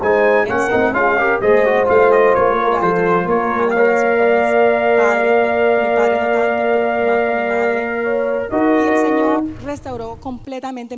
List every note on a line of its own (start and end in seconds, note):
0.00 0.47 G#3
0.00 0.47 D#4
0.00 0.47 C5
0.00 0.48 G#5
0.47 0.72 A#3
0.47 0.70 C#4
0.47 0.94 A#4
0.47 0.94 F#5
0.71 0.92 C4
0.71 0.93 D#4
0.92 1.38 C#4
0.92 1.16 F4
0.92 1.19 G#4
0.92 1.40 F5
1.18 1.42 G4
1.18 1.40 A#4
1.40 1.87 G#3
1.40 1.65 G#4
1.40 2.57 C5
1.40 1.87 D#5
1.65 1.86 F#4
1.86 2.35 A3
1.86 3.72 F4
1.86 2.11 F5
2.11 2.34 D#5
2.34 2.81 A#3
2.34 2.81 C#5
2.57 2.78 A#4
2.78 3.24 F3
2.78 3.25 A4
2.78 3.28 C5
3.24 8.48 A#3
3.24 3.73 A#4
3.24 3.69 C#5
3.69 4.18 C#5
3.69 8.46 F5
3.77 8.51 A#4
4.18 8.02 D5
8.03 8.49 C#5
8.50 9.45 D#4
8.50 9.44 F#4
8.50 9.44 A#4
8.50 9.43 D#5